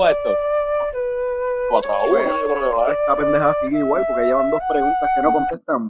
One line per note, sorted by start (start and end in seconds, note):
0.00 0.92 D5
0.93 1.81 B4
1.81 2.74 C#5
2.77 3.69 D5
3.71 4.59 E5
4.59 5.51 F#5